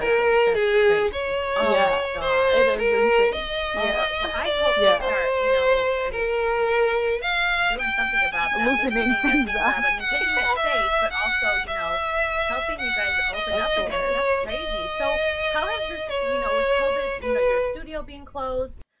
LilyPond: \new Staff \with { instrumentName = "violin" } { \time 4/4 \tempo 4 = 108 ais'4 gis'4 cis''2 | c''4 ais'4 dis''2 | d''4 c''2 ais'4~ | ais'4 f''4 g''4 gis''4 |
g''4 gis''4 fis''4 e''4 | fis''4 e''2 fis''4 | dis''4 cis''4 dis''2~ | dis''4 cis''2 b'4 | }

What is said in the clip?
open. up. That's crazy. Oh Yeah, my gosh. It is insane. All yeah. right. Well, I hope they start, you know, uh, doing something about that, Loosening loosening things things up. up. I mean, taking it safe, but also, you know, helping you guys open Of up again. course. That's crazy. So, how has this, you know, with COVID, you know, your studio being closed,